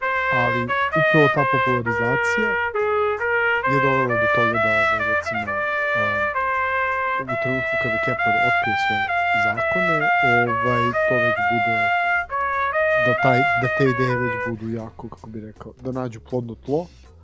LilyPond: \new Staff \with { instrumentName = "trumpet" } { \time 4/4 \tempo 4 = 132 c''4. cis''8 dis''4 c''4 | ais'2 gis'4 ais'4 | c''4 d''4 e''4 d''8 e''16 f''16 | d''2 c''2 |
e''2 f''4 g''4 | f''4 e''4 f''4 cis''4 | dis''4 f''2 cis''4 | dis''4 f''4 dis''8 cis''8 b'4 | }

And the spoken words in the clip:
ali upravo ta popularizacija je dovela do toga da, ovaj, recimo, um, u trenutku kada Kepler otkrije svoje zakone, ovaj, to već bude da, taj, da te ideje već budu jako, kako bi rekao, da nađu plodno tlo